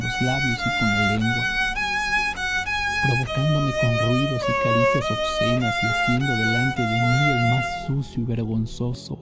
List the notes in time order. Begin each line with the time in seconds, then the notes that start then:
0.00 F#5
0.58 F5
1.20 F#5
1.75 G#5
2.36 F#5
2.65 G#5
3.27 D#5
4.41 C#5
5.00 D#5
5.60 F5
6.20 F#5
6.75 F5